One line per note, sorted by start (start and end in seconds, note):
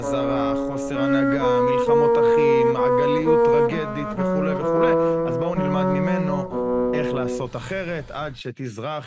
0.00 0.92 C#3
0.92 1.38 C#4
1.39 1.85 B3
1.85 2.74 A#3
2.74 3.20 B3
3.24 3.69 A#3
3.69 4.15 G#3
4.16 4.59 F#3
4.59 5.51 E3
5.54 6.47 F#3
6.49 7.41 B2